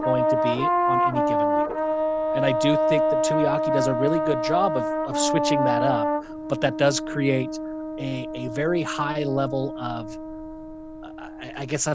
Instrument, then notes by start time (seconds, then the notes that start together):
trombone
0.00 D#4
0.57 F4
1.13 D4
1.70 D#4
5.09 D4
6.22 D#4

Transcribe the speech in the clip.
going to be on any given week. And I do think that Tuiaki does a really good job of, of switching that up, but that does create a, a very high level of, I, I guess, a